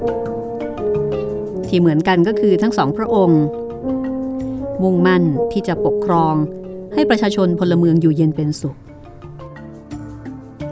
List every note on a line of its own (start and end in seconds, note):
0.00 0.77 A#3
0.78 1.52 G#3
1.52 2.27 F#3
2.27 3.04 G#3
3.05 3.81 A#3
3.83 4.60 C4
4.60 4.95 C#4
4.95 5.34 C4
5.35 5.73 A#3
5.75 6.13 G#3
6.15 6.90 F#3
6.90 7.65 G#3
7.65 8.42 C#3